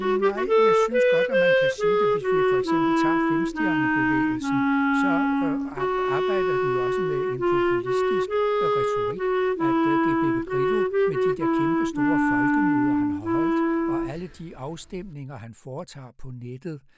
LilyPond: \new Staff \with { instrumentName = "clarinet" } { \time 4/4 \tempo 4 = 136 fis'8 g'16 fis'16 a'4 b'4 c''4 | gis'4 fis'4 e'2 | dis'2 cis'2~ | cis'4 fis'2.~ |
fis'8. f'4 fis'4 gis'4~ gis'16~ | gis'8. fis'4 e'2 fis'16~ | fis'8. g'8 fis'8 e'4~ e'16 d'4~ | d'2 e'2 | }